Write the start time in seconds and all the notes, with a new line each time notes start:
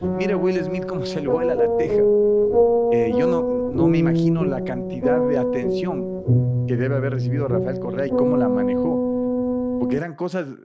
0.01 F#3
1.27 B3
1.56 A#3
1.88 G#3
2.52 A#3
3.10 B3
3.77 E3
4.38 F#3
5.02 B3
5.62 F#3
6.27 B2
7.50 F#3
8.10 B3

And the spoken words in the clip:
Mira a Will Smith cómo se le vuela la teja. Eh, yo no, no me imagino la cantidad de atención que debe haber recibido Rafael Correa y cómo la manejó. Porque eran cosas,